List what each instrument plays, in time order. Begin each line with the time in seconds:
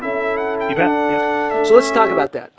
0.00 tuba C#4, trombone E4, horn A4, trumpet E5
0.37 trumpet F#5
0.60 trumpet G5
0.76 tuba D4, trombone D4, trumpet F#5
1.50 tuba A3, trumpet E5
1.70 trombone C#4
1.91 horn G4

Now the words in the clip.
You bet. Yeah. So let's talk about that.